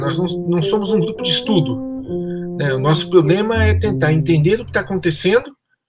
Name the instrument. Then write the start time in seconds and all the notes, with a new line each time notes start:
tuba
0.00 E3
0.28 F3
0.60 G3
0.86 A3
1.18 B3
1.44 C4
2.07 F3
2.65 G3
2.93 F3
3.21 G3
3.53 F2
3.83 C3